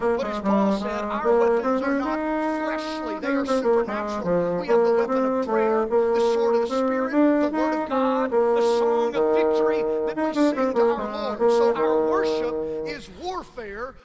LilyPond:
\new Staff \with { instrumentName = "bassoon" } { \time 4/4 \tempo 4 = 148 ais8 gis8 g4 gis4 ais4 | c'8 cis'8 dis'2. | cis'8 c'8 ais8 gis4 f4 ais8~ | ais8 c'4 a4 ais4.~ |
ais8 c'4 d'4 dis'4 c'8~ | c'8 ais2 dis4.~ | dis4 dis'8 d'8 c'8 ais8 gis4 | ais4 dis2. | }